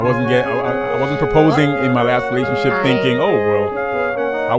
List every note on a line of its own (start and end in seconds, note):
0.00 0.43 C#3
0.00 0.22 F4
0.00 1.31 C#5
0.00 0.64 G#5
0.23 0.45 F#4
0.43 0.65 C#4
0.43 1.97 G#4
0.64 0.87 C4
0.64 1.51 F#5
0.87 1.08 A#3
1.08 1.52 G#3
1.31 1.53 C5
1.53 1.75 C#4
1.53 3.28 C#5
1.53 1.95 F5
1.75 1.97 C4
1.95 2.40 A#3
1.95 2.36 F#4
1.95 2.39 F#5
2.36 2.79 G#4
2.36 2.83 F5
2.42 2.85 G#3
2.83 3.25 F#3
2.83 3.26 A#4
2.83 3.70 D#5
3.25 3.69 G#3
3.25 4.13 G#4
3.25 3.71 C5
3.71 3.92 C#4
3.71 4.55 C#5
3.71 4.17 F5
3.93 4.14 B3
4.14 4.55 A#3
4.14 4.32 C#4
4.14 4.55 F#5
4.32 4.54 D#4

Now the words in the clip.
wasn't get. I, I, I wasn't proposing in my last relationship, I- thinking, "Oh well, how